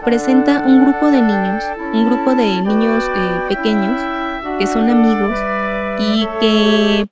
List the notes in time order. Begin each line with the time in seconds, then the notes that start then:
0.00 D3 D4 A4 F#5
0.90 D4
1.30 G5
1.75 C#4 E4 A5
2.63 B3 F#4 D5 G5
3.51 C#4 E4 E5
4.41 D4 F#4 F#5
4.85 A4 D5
5.26 G3 B4 E5
6.15 A3 A4 C#5
6.60 G4